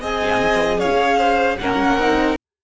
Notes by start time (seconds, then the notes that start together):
0.00 C4 G#4 D#5 G#5
0.78 C#4 C#5 F5
1.17 C5
1.57 A#3 C#4 A#4 F#5
1.97 C4 D#4